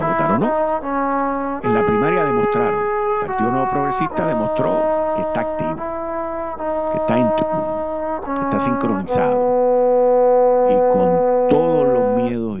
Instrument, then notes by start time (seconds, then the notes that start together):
trombone
0.00 E4
0.41 D#4
0.82 C#4
1.63 G#4
3.27 F#4
4.12 D#4
5.76 E4
6.57 D#4
8.25 C#4
9.04 B3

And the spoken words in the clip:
votar o no. En la primaria demostraron, el Partido Nuevo Progresista demostró que está activo, que está en tune, está sincronizado. Y con todos los miedos